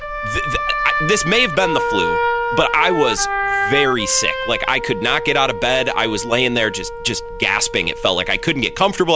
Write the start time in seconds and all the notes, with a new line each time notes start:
0.00 D5
1.58 A#4
2.77 A4
3.16 G4
3.97 C5
4.75 A#4